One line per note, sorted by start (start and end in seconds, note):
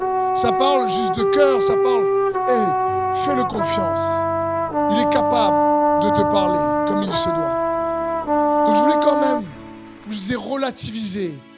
0.00 1.17 F#4
1.17 2.33 G4
2.33 3.51 F#4
3.56 4.71 E4
4.71 7.06 D4
7.10 8.25 E4
8.25 9.42 D4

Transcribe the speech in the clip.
Ça parle juste de cœur, ça parle. Hé, fais-le confiance. Il est capable de te parler comme il se doit. Donc je voulais quand même, comme je disais, relativiser